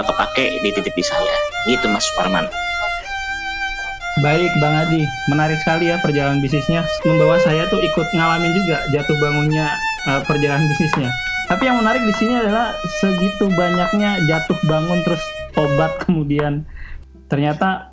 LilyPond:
\new Staff \with { instrumentName = "violin" } { \time 4/4 \tempo 4 = 120 dis''2 d''4 f''4 | dis''4 f''4 g''2 | f''2 g''2~ | g''4 dis''4 c''4 dis''4 |
f''2 fis''4 a''4 | fis''8 gis''4. fis''4 e''4~ | e''4 dis''2 e''4 | fis''4 dis''2 cis''4 | }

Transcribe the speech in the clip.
nggak kepake dititip di saya. Gitu Mas Parman. Baik Bang Adi, menarik sekali ya perjalanan bisnisnya. Membawa saya tuh ikut ngalamin juga jatuh bangunnya uh, perjalanan bisnisnya. Tapi yang menarik di sini adalah segitu banyaknya jatuh bangun terus tobat kemudian ternyata